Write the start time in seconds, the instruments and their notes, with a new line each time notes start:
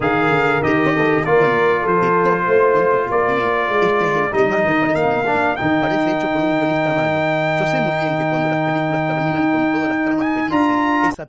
0.00 tuba D#3, trombone G#4, horn A#4, trumpet F5
0.30 tuba D3
0.62 tuba D#3, trombone G4, trumpet D#5
0.94 horn A4
1.23 tuba A#3, trombone F4, horn A#4, trumpet D5
1.81 tuba F3, horn A4, trumpet C5
2.46 tuba A3, horn C5
3.06 tuba A#3, horn A#4, trumpet D5
3.69 tuba G#3
4.31 tuba G3, trombone D#4, trumpet D#5
4.63 tuba D#3
4.94 tuba A#3, trumpet F5
5.26 trombone D4
5.55 tuba D#3, trombone D#4, trumpet G5
9.29 tuba D#4
10.19 trumpet G#5
10.50 tuba D4, trombone F4, trumpet A#5